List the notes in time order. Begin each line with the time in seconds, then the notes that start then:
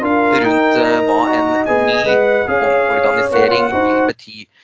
0.00 D4 F4 A#4 F5
0.41 D#4 G5
0.82 A#5
1.24 F#4 D#5
1.65 B3 G#4 G#5
2.04 G#3 B4 F#5
2.47 C#4 G#4 C#5 F5
3.31 A#3 F#4 F#5
3.49 F4
3.71 D#4 F#4 C5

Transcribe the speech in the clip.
rundt eh, hva en ny omorganisering vil bety.